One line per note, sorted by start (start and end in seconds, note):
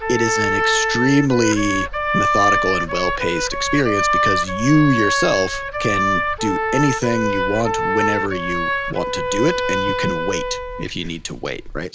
0.00 1.28 A4
1.29 1.55 B4
1.55 1.87 C#5
1.92 2.87 D5
2.87 3.19 C#5
3.19 3.50 B4
3.50 3.82 C#5
3.84 4.46 D5
4.46 5.72 C#5
5.72 6.36 D5
6.38 7.01 A4
7.01 7.64 B4
7.64 8.27 A4
8.29 8.93 C#5
8.94 10.85 B4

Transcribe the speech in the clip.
it is an extremely methodical and well paced experience because you yourself can do anything you want whenever you want to do it, and you can wait if you need to wait, right?